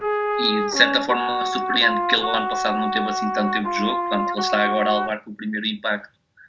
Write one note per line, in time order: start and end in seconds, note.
0.00 0.73 G#4
0.73 1.08 C#4
1.08 1.81 F#4
1.81 2.17 F4
2.20 3.64 F#4
3.64 4.37 F4
4.37 5.10 F#4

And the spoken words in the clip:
e de certa forma surpreende que ele ano passado não teve assim tanto tempo de jogo, portanto ele está agora a levar com o primeiro impacto